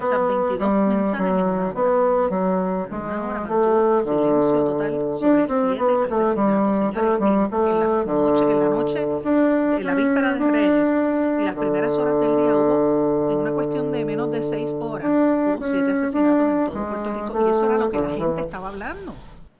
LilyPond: \new Staff \with { instrumentName = "bassoon" } { \time 4/4 \tempo 4 = 104 b4 g4 fis4 b4 | fis4 gis4 a4 d4~ | d4 d'8 c'8 b8 a8 g4 | a8 g8 a4 d2 |
d'4 cis'4 d'2 | d1~ | d2 d'4 cis'4 | d'4 gis4 a4 d8 e8 | }